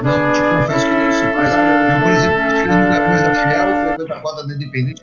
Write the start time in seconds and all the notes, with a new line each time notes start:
0.00 B3 D4 G#4 D5
0.67 C#4 E4 A4 E5
1.33 D4 F5
1.99 A3 E5
2.34 C#4
2.66 D3 D4 F5
3.33 D4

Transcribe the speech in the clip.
Não, te confesso que nem isso mais. Cara, o- Eu, por exemplo, desfilei no Gaviões da Fiel, frequento a quadra da Independente